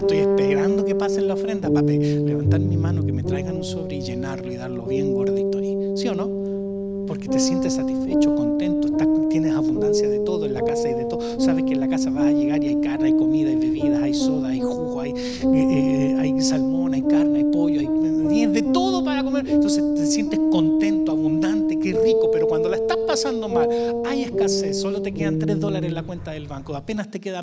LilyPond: \new Staff \with { instrumentName = "tuba" } { \time 4/4 \tempo 4 = 74 g2 d4 g,4 | fis2 g2~ | g4 c'4 d'4 dis'4 | gis4 ais4 c'4 d'4 |
dis'4 d'8 c'8 b4 c'4~ | c'4 d'4 dis'8 d'8 c'4 | d'4 dis'2 a4~ | a4 ais4 g4 dis4 | }